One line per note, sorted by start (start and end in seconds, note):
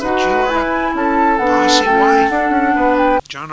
0.00 0.47 D#4
0.00 0.48 F#4
0.00 0.90 B4
0.00 0.48 F#5
0.47 0.92 E4
0.47 1.38 E4
0.47 0.93 G#5
0.93 1.38 C#4
0.93 2.75 A4
0.93 1.37 A5
1.37 1.83 B3
1.37 1.85 D4
1.37 1.82 F#5
1.83 2.28 A3
1.83 2.30 C#4
1.83 2.28 G5
2.28 2.50 D4
2.28 3.20 D4
2.28 2.96 F#5
2.50 2.72 C#4
2.75 3.20 B3
2.75 3.20 B4
2.97 3.20 G5